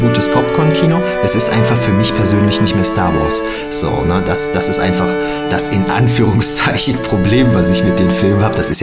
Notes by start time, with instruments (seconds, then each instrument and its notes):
0.00 cello D4, viola F#4, violin A4 D5
0.45 cello C#4
0.91 cello B3, violin B4
1.32 cello A3
1.79 cello G#3, viola E4
2.67 cello A3, violin A4 C#5
3.57 cello D3, viola D4, violin F#5
6.92 cello A3, viola E4, violin C#5
8.28 violin G4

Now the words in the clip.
gutes Popcorn-Kino. Es ist einfach für mich persönlich nicht mehr Star Wars. So, ne? Das, das ist einfach das in Anführungszeichen Problem, was ich mit den Filmen habe. Das ist